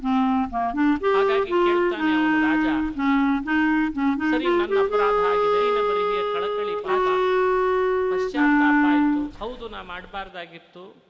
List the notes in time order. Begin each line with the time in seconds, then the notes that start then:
0.00 C4
0.49 A#3
0.73 D4
1.00 G4
1.47 F4
1.95 D#4
2.94 C#4
3.43 D#4
3.92 C#4
4.16 D#4
4.41 F4
4.67 G4
4.89 G#4
6.84 F#4
8.32 D4